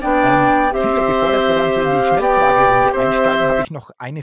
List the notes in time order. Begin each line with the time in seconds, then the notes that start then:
0.00 B3 D4 D5 G5
0.70 C4 G4 C5 E5
1.84 F5
2.19 B3 D5 G5
2.92 C4 C5 E5